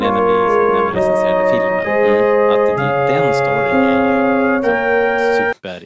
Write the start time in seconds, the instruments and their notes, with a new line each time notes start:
0.00 tuba A#3, trombone F4, horn A#4, trumpet C#5
0.46 tuba G#3
0.93 tuba F#3, trombone D#4, horn C#5, trumpet D#5
1.84 tuba G#3, trombone G#4, horn C5
2.76 tuba C#3, horn C#5, trumpet F5
3.71 tuba C4
4.62 tuba A#3, trombone A#4, trumpet G5